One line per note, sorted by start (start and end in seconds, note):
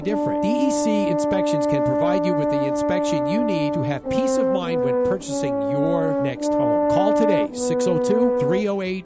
0.00 4.03 D4
4.03 4.60 C4
4.60 5.18 B3
5.19 6.35 C#4
6.35 7.49 D4
7.49 8.65 B3